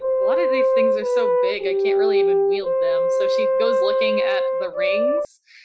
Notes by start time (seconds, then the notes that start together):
0.00 C5
1.00 B4
1.58 G4
2.62 C5
4.73 D5